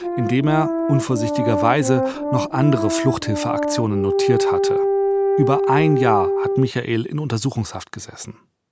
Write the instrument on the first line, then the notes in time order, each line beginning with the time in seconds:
horn
0.00 F4
0.36 E4
1.08 D4
1.77 C4
2.14 D4
2.48 E4
3.19 D4
3.89 G4